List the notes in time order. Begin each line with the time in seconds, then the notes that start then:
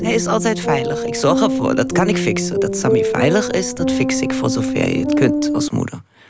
0.00 F3
0.63 A#3
1.26 C4
1.90 F3
2.52 G3
2.84 A3
3.14 B3
3.78 C4
5.04 D4